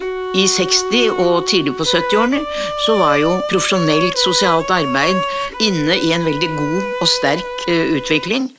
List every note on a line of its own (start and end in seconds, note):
0.00 1.83 F#4
1.85 2.31 B4
2.31 3.70 D5
3.70 4.14 C#5
4.14 4.59 B4
4.59 5.51 C#5
5.53 8.30 B4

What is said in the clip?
I 60- og tidlig på 70-årene så var jo profesjonelt sosialt arbeid inne i en veldig god og sterk eh, utvikling.